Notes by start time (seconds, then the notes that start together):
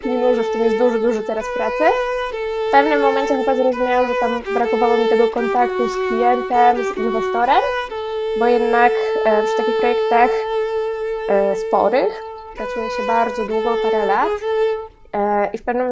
0.02 A4
1.40 B4
2.32 A4
3.71 B4
4.45 G4
4.63 A4
5.37 G4
5.58 F#4
6.53 A4
6.75 G4
6.96 F#4
7.45 B4
7.89 A4
12.55 B4
13.50 A4
14.20 G#4
14.41 A4